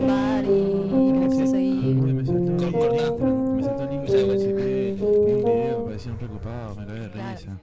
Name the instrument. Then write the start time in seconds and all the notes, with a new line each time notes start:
tuba
0.00 C4
0.45 G3
0.90 C4
1.81 C3
2.27 F3
2.73 A#3
3.20 C4
3.61 C#4
4.07 G3
5.00 G#3
5.43 A#3